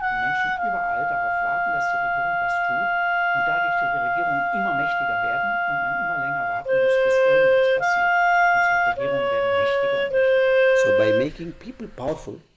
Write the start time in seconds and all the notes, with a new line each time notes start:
0.00 F#5
0.57 F5
6.65 C5
7.79 F5
8.96 C#5
10.10 C5